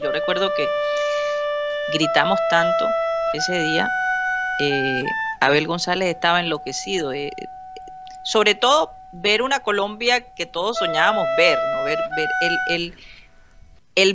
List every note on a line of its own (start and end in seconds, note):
0.00 2.00 D5
2.00 3.35 E5
3.36 4.69 F#5
4.69 5.02 G5
5.03 5.36 A5
5.36 10.74 F#5
10.74 12.09 E5
12.09 12.77 F#5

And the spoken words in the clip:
Yo recuerdo que gritamos tanto ese día. eh, Abel González estaba enloquecido. eh, sobre todo ver una Colombia que todos soñábamos ver, ¿no? Ver, ver el, el, el